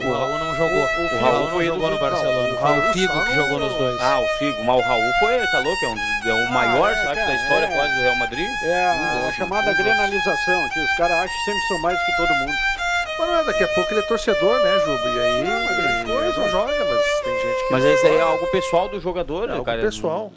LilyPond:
\new Staff \with { instrumentName = "violin" } { \time 4/4 \tempo 4 = 101 e''2. dis''4~ | dis''8 e''8 fis''4 dis''2 | f''4 fis''8 ais''8 gis''8 fis''8 f''8 fis''8 | gis''4 g''4 gis''2 |
g''4 gis''4 g''8 gis''8 ais''4 | f''4 g''8 f''8 dis''2 | d''4 dis''4 f''4 dis''4 | d''4 c''2. | }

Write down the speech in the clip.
o Raul não jogou. O- o O, Raul não jogou no Barcelona. não, o foi o Figo que no- jogou nos dois. Ah, o Figo. Mas o Raul foi, tá louco? É, um dos, é o Ah, maior, é, acho, cara, da história é. quase do Real Madrid. É a, Um né? chamada Um grenalização aqui. Os caras acham que sempre são mais que todo mundo. Mas não é, daqui a pouco ele é torcedor, né, Juba? E aí, Não, mas grande ele coisa. não joga, mas tem gente que Mas não esse aí é algo pessoal do jogador, É né, algo cara? pessoal.